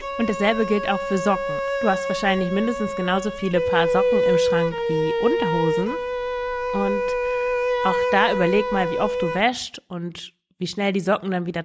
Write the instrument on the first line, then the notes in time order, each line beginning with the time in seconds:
violin
0.00 C#5
3.53 B4
4.71 A#4
5.86 B4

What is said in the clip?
Und dasselbe gilt auch für Socken. Du hast wahrscheinlich mindestens genauso viele Paar Socken im Schrank wie Unterhosen. Und auch da überleg mal, wie oft du wäscht und wie schnell die Socken dann wieder